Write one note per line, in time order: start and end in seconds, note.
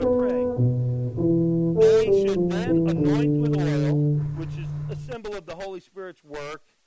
0.00 0.56 B3
0.56 1.16 B2
1.17 1.75 E3
1.75 2.04 A3
2.05 2.34 G3
2.34 2.64 F3
2.67 2.96 E3
2.97 4.16 D3